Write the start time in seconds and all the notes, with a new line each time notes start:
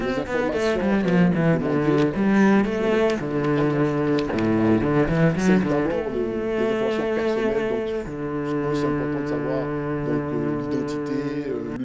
0.00 C4
0.26 B3
0.53 A3
0.81 G3
1.04 F3
1.35 E3
1.59 D3
2.15 G3
2.64 A3
3.20 D3
4.33 A2
4.81 D3
5.08 E3
5.35 F#3
5.63 D3
5.91 A3
8.06 D3